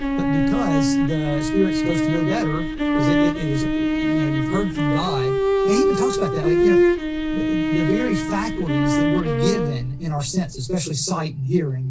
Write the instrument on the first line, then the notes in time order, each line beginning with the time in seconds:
viola
0.00 C#4
1.08 D#4
2.78 D4
3.34 D#4
4.75 D4
5.04 G4
6.42 F4
6.97 D#4
8.67 D4
9.23 A#3